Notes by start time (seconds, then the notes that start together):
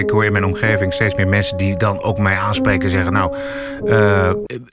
0.00 G#3
0.65 C#4
2.55 C4
3.16 C#4
3.80 G#3